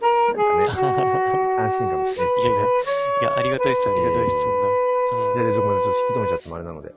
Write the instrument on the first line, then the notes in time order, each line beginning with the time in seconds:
saxophone
0.01 A#4
0.34 G#4
0.72 F#4
2.16 B4
2.84 C#5
3.57 B4